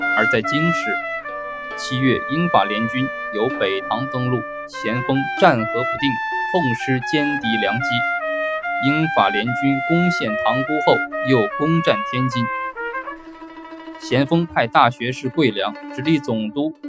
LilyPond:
\new Staff \with { instrumentName = "trumpet" } { \time 4/4 \tempo 4 = 146 f''4 e''4 f''8 e''8 d''4~ | d''1~ | d''2.~ d''8 c''8~ | c''8 g''4 e''4 a''4.~ |
a''8 g''8 gis''4 g''4 f''4 | dis''4 f''4 g''4 f''4~ | f''4 dis''4 f''4 dis''4 | cis''2 c''4 ais'8 c''16 cis''16 | }